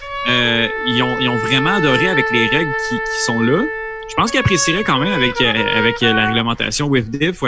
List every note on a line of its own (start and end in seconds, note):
0.00 0.43 C#5
0.43 4.23 A4
4.25 4.91 C#5
4.94 5.35 B4
5.35 5.43 A#4
5.43 5.54 G#4
5.56 5.99 A#4
6.01 6.44 F#4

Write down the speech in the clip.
ils, ont, vraiment adoré avec les règles qui sont là je pense qu'il apprécierait quand même avec, euh, euh, la réglementation with diff ou